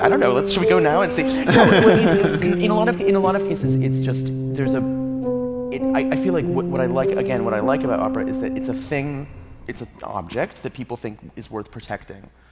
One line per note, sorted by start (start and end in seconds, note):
0.00 0.59 G3
0.60 0.89 A3
0.89 1.18 B3
1.18 1.48 C4
1.50 1.78 B3
1.78 2.07 A3
2.10 2.40 G3
2.40 2.99 F3
2.99 3.59 G3
3.62 4.62 C3
4.62 5.22 C4
5.22 5.79 B3
5.79 6.38 C4
6.41 7.00 F3
7.00 7.59 G3
7.60 8.79 C4